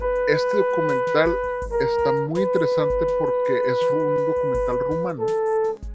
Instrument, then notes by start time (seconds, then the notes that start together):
horn
0.00 B4
1.70 A#4
2.33 B4
5.18 A4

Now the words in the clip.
Este documental está muy interesante porque es un documental rumano.